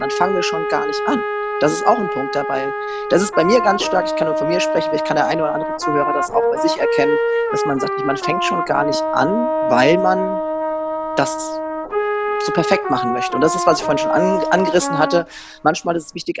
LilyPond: \new Staff \with { instrumentName = "trombone" } { \time 4/4 \tempo 4 = 126 gis'1~ | gis'2. f'4 | dis'1~ | dis'16 f'4 ais8 dis'8 ais'4. gis'16~ |
gis'16 g'4 f'4 dis'4.~ dis'16~ | dis'1~ | dis'4 gis'2 fis'4 | f'4 dis'2 cis'4 | }